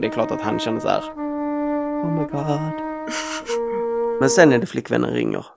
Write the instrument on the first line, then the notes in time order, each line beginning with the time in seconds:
bassoon
0.00 D#4
1.15 D4
2.29 D#4
3.46 A#3